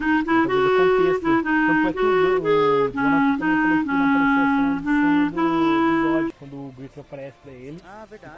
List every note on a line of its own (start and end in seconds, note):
0.00 0.23 D#4
0.25 0.47 E4
0.47 1.20 F#4
1.21 1.43 E4
1.43 1.91 D#4
1.93 2.41 F#4
2.41 2.89 G#4
2.93 3.38 C#4
3.38 3.84 D#4
3.84 4.81 C#4
4.82 5.30 D4
5.34 6.30 E4